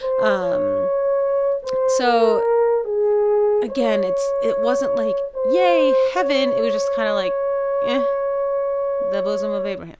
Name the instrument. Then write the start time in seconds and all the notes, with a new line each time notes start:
horn
0.00 C5
0.38 C#5
1.62 C5
2.03 A#4
2.84 G#4
3.68 C#5
5.33 C5
6.13 C#5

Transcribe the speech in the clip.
Um, so, again, it's it wasn't like yay, heaven. It was just kind of like, eh, the bosom of Abraham.